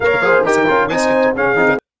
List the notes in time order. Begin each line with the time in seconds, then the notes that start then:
0.00 A#3 A#4 C#5 F5
0.22 G#4 C5
0.44 D#4 G4 A#4 G5
0.67 C#4 F4
0.88 C4 D#4 C5 G#5
1.35 C#4 G#4 F5
1.56 C4 D#4